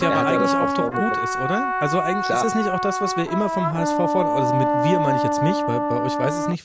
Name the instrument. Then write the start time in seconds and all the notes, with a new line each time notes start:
trombone
0.00 C#4
0.92 F#4
3.27 E4
3.75 D4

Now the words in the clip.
ja aber eigentlich auch doch gut ist, oder? Also eigentlich Klar. ist es nicht auch das, was wir immer vom HSV fordern, also mit wir meine ich jetzt mich, weil bei euch weiß ich nicht,